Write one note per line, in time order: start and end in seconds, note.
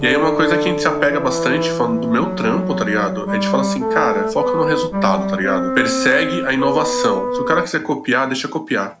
0.00 1.08 D3
1.08 2.17 E3
2.19 3.25 F#3
3.25 3.78 G3
3.78 4.33 A3
4.33 4.88 B3
4.91 5.41 G3
5.41 6.51 C4
6.56 7.66 B3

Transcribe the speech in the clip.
E aí uma coisa que a gente se apega bastante, falando do meu trampo, tá ligado? É de falar assim, cara, foca no resultado, tá ligado? Persegue a inovação. Se o cara quiser copiar, deixa copiar.